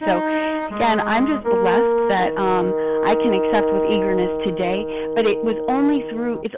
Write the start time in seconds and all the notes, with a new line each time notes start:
0.00 D#4
0.69 G#3
1.44 A#3
2.16 D#3